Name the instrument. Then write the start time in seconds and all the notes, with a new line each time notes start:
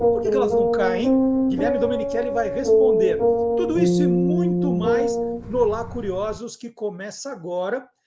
tuba
0.00 A#3
0.24 G#3
0.49 A#3
1.02 C4
1.57 C#4
2.65 A3
3.19 A#3
3.75 F3
4.83 A#3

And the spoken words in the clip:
Por que, que elas não caem? Guilherme Domenichelli vai responder. Tudo isso e muito mais no Lá Curiosos, que começa agora.